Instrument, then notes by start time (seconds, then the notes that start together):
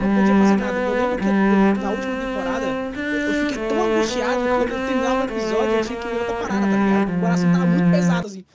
cello
0.00 G3
0.59 B3
1.20 G3
1.75 C4
2.95 D4
3.55 A3
4.09 B3
4.69 C4
5.29 A3
5.86 A#3
6.49 G3
7.07 F3